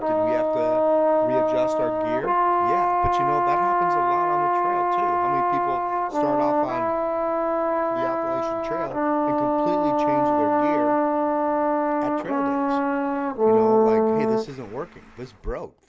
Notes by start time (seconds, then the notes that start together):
0.00 D#4
2.24 F4
6.12 D4
6.67 E4
8.90 D4
12.24 C#4
13.35 A3